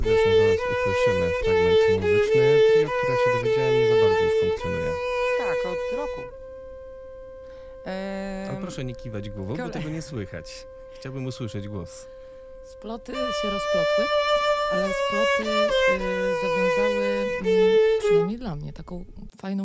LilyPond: \new Staff \with { instrumentName = "violin" } { \time 4/4 \tempo 4 = 105 a'4 b'4. a'4 gis'8 | a'4 b'4 a'2 | b'2. c''4~ | c''1~ |
c''1~ | c''2. d''4~ | d''2 cis''4 d''8 c''8 | b'2~ b'8 a'4 gis'8 | }